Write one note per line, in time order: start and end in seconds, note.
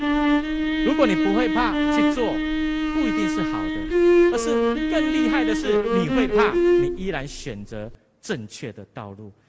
0.00 0.42 D4
0.42 1.71 D#4
1.71 2.15 D4
2.15 3.89 D#4
3.90 4.34 F4
4.34 4.75 A#3
4.75 5.62 D#4
5.64 5.84 G#3
5.84 6.06 A#3
6.07 6.28 C4
6.28 6.50 G#3
6.52 6.95 F4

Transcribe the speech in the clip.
如果你不会怕去做，不一定是好的，而是更厉害的是你会怕，你依然选择正确的道路。